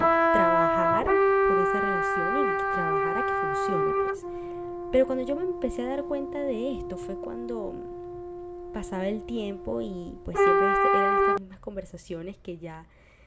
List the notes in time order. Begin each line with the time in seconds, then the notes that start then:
0.00 E4
1.06 G4
4.15 F4
10.34 G4